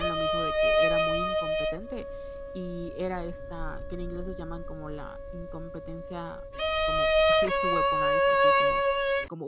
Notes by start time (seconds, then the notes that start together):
0.00 D#5
1.76 C#5
6.59 D#5
7.48 C#5